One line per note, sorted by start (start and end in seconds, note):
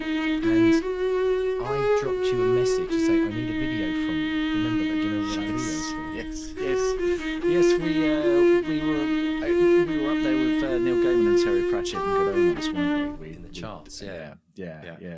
0.00 0.41 D#4
0.42 0.81 E4
0.81 1.63 F#4
1.65 2.05 G#4
2.05 2.87 F#4
2.89 3.30 E4
3.30 6.56 D#4
6.56 6.97 F#4
6.98 7.18 F4
7.18 7.39 D#4
7.42 7.80 F4
7.80 8.21 D#4
8.22 8.62 F4
8.62 9.44 D#4
9.46 9.86 F4
9.86 10.67 D#4
10.67 11.90 F4
11.93 12.33 G4
12.33 12.54 F4
12.57 12.74 D#4
12.74 13.15 D4